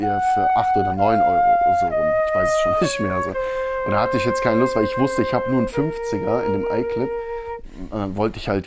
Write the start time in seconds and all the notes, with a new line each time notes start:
0.00 F#5
0.96 F5
1.90 D#5
2.83 C#5
3.33 C5
5.72 A#4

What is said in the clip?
eher für acht oder neun Euro so rum. Ich weiß es schon nicht mehr. So. Und da hatte ich jetzt keine Lust, weil ich wusste, ich habe nur einen 50er in dem iClip äh, wollte ich halt